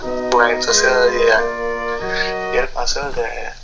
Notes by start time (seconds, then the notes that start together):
0.00 B3 D#4 F#4 D#5
0.67 G#3 F4 B4
1.34 A#3 A#4 D5
1.99 F#3 F#4 D#5